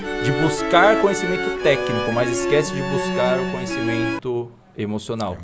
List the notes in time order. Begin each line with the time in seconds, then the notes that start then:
0.00 D4 F#4 A4 F#5
0.55 C#4 E4 E5
1.05 D4 F#4 F#5
1.32 C#4
1.59 B3 D5 G#5
2.12 C#4 F4 C#5
2.38 A5
2.65 F#3 F#4
3.67 C#4 E4 G#5
4.11 B4